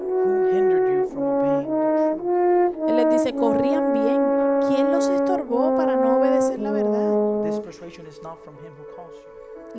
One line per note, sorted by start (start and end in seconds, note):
0.00 1.09 F#4
1.10 1.62 C#4
1.62 2.17 D#4
2.18 2.72 F4
2.73 3.27 D#4
3.27 5.45 C#4
5.46 6.55 C4
6.57 7.66 G#3